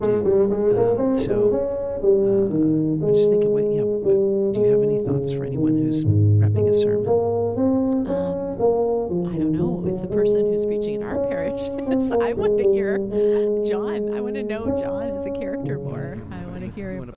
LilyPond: \new Staff \with { instrumentName = "tuba" } { \time 4/4 \tempo 4 = 119 gis8 g8 gis8 ais8 c'8 gis8 cis'4 | g4 dis4 gis2 | g4 gis4 cis4 dis4 | gis,4 gis4 ais4 c'4 |
cis'4 ais4 f8 dis8 f8 fis8 | gis2 cis'4. c'8 | ais8 gis8 g4 gis2~ | gis4 cis'2 cis4 | }